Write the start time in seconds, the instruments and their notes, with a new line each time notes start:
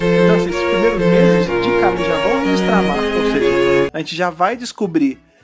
0.00 cello F3, viola F4, violin A4 C5
0.48 cello A#3, violin A#4 C#5
0.96 cello F3, violin A4 C5
1.23 viola D#4
1.45 cello A#2, viola C#4, violin F4 A#4
1.96 cello A#3, violin A#4 C#5
2.43 cello F#3, violin D#5
2.91 cello G#3, viola C4, violin G#4
3.39 cello C#3, viola F4, violin C#5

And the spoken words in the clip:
Então assim, esses primeiros meses, de cara eles já vão registrar a marca, ou seja, a gente já vai descobrir